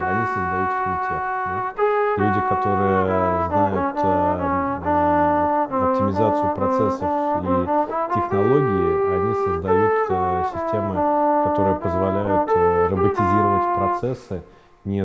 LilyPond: \new Staff \with { instrumentName = "trombone" } { \time 4/4 \tempo 4 = 137 fis'1 | gis'4 fis'2 e'4 | d'8 cis'8 d'4 cis'4 d'4~ | d'4 c'4 d'4 c'4 |
d'4 c'8 d'8 e'8 f'8 g'4~ | g'2 a'4 fis'4 | e'4 d'2 e'4 | d'8 a'4 g'8 f'2 | }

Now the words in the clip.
они создают финтех. Да? Люди, которые знают оптимизацию процессов и технологии, они создают системы которые позволяют э, роботизировать процессы не